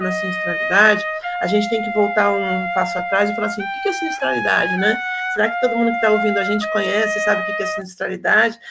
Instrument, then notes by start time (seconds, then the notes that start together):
trumpet
0.00 D#5
1.22 F5
3.58 G5
4.19 G#5
4.78 F#5
5.44 F5
6.61 D#5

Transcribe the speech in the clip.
na sinistralidade, a gente tem que voltar um passo atrás e falar assim: o que é sinistralidade, né? Será que todo mundo que está ouvindo a gente conhece, sabe o que é sinistralidade?